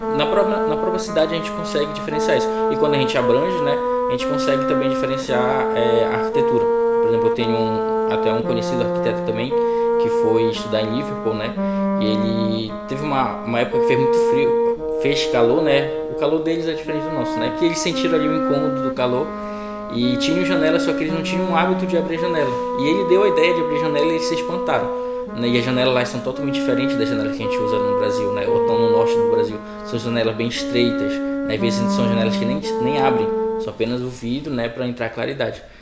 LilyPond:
\new Staff \with { instrumentName = "bassoon" } { \time 4/4 \tempo 4 = 57 a4 gis4 a4 b4 | c'4 a4 ais4 a4 | f4 ais4 gis4 g4 | gis4 ais4 dis2 |
dis'4 c'4 gis4 cis'4 | fis4 b2. | gis4 cis'4 b4 ais4 | gis4 cis'4 g4 a4 | }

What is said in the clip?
Na, própria, na própria cidade a gente consegue diferenciar isso. E quando a gente abrange, né? a gente consegue também diferenciar é, a arquitetura. Por exemplo, eu tenho um, até um conhecido arquiteto também que foi estudar em Liverpool, né? E ele teve uma, uma época que fez muito frio, fez calor, né? O calor deles é diferente do nosso, né? Que eles sentiram ali o incômodo do calor e tinham janela, só que eles não tinham o hábito de abrir janela. E ele deu a ideia de abrir janela e eles se espantaram. Né? E as janelas lá são totalmente diferentes das janelas que a gente usa no Brasil, né? Ou estão no norte do Brasil. São janelas bem estreitas, né? Às vezes são janelas que nem, nem abrem, são apenas o vidro, né? Para entrar claridade.